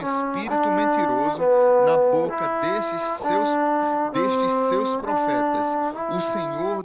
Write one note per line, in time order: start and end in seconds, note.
0.00 0.45 C#4
0.49 1.37 D4
1.37 2.28 B3
2.29 3.20 E4
3.23 4.12 D4
4.12 5.03 C4
5.03 5.94 D4
5.94 6.81 E4